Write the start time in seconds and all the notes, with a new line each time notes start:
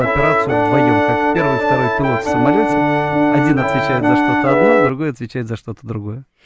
0.00 C#4 E4 A4 E5
0.48 D4 F#5
1.34 C#4 E4 A5
1.58 D4
1.80 E4
2.03 G5
2.23 D4 F#5
2.69 D3
3.12 D4
3.56 C#4 E4 G5
3.98 D4 F#5
4.46 B3 G#4 E5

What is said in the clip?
операцию вдвоем, как первый и второй пилот в самолете. Один отвечает за что-то одно, другой отвечает за что-то другое.